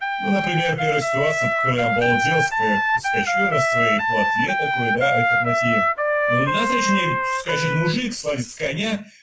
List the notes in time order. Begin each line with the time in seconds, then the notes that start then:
0.00 G5
0.78 F5
1.01 E5
1.76 F5
2.00 G5
2.50 A5
3.03 G5
3.26 F5
3.51 E5
3.99 A5
4.48 G5
4.99 F5
5.45 E5
5.97 D5
6.46 C5
7.47 B4